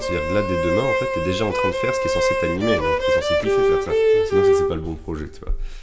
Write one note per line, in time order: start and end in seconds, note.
0.00 1.50 C5
1.50 1.71 B4
1.71 2.57 C5
2.60 2.79 D5
2.79 2.99 B4
2.99 3.21 C5
3.21 3.42 D5
3.44 3.87 G4
3.89 4.29 A4
4.29 4.72 G4